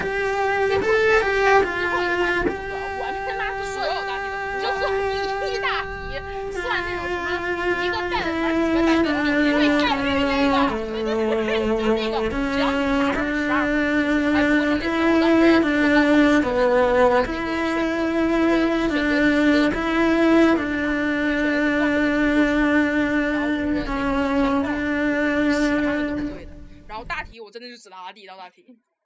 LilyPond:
\new Staff \with { instrumentName = "cello" } { \time 4/4 \tempo 4 = 73 g'4 a'8 g'8 f'4 g'4~ | g'1 | f'2 e'4 d'4 | cis'4 a2 cis'4 |
d'2 e'4 d'4 | b4 e'2 d'4 | e'4 d'2.~ | d'4 cis'4 d'2 | }